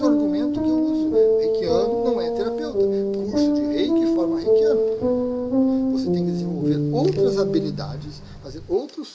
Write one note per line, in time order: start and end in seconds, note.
0.00 0.55 D4
0.55 1.10 D#4
1.11 1.66 A3
1.67 2.72 A#3
2.72 3.28 G3
3.33 3.87 D4
3.87 4.42 E4
4.44 4.99 A3
5.01 5.50 B3
5.50 6.05 C4
6.05 6.58 F3
6.58 7.13 D3
7.16 7.71 G3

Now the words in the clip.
um argumento que eu uso. Reikiano não é terapeuta. Curso de reiki forma reikiano. Você tem que desenvolver outras habilidades, fazer outros